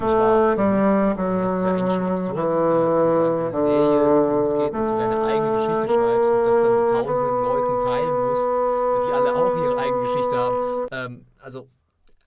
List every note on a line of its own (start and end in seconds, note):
0.00 0.56 A3
0.56 1.15 G3
1.16 2.34 F#3
2.34 3.51 E3
3.51 4.69 D3
4.72 5.87 A3
5.87 7.04 A#3
7.05 10.88 B3